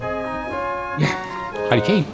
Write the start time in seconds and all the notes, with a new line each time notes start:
0.00 C4 G#4 D#5 G#5
0.24 D#4
0.50 C#4 F4 C#5
0.99 F#3 F#4 A#5
1.28 F4
1.51 G#3 D#4 C5 G#5
1.76 F#5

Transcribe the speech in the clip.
Ja, radikal.